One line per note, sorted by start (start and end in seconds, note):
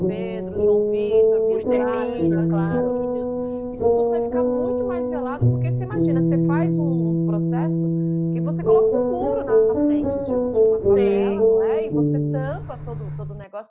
0.00 0.54 F#3
0.57 1.09 G#3
1.09 1.63 A3
1.66 2.18 B3
2.18 2.70 E3
2.70 3.78 B3
3.80 4.31 A#3
4.31 5.39 B3
5.40 5.92 B2
5.92 8.63 E3
8.65 8.92 A3
8.92 9.19 B3
9.21 9.48 C#4
9.48 9.74 A3
9.74 10.01 D4
10.03 10.28 C#4
10.28 10.53 B3
10.53 10.80 A3
10.84 11.37 G3
11.37 11.90 A3
11.90 12.44 D3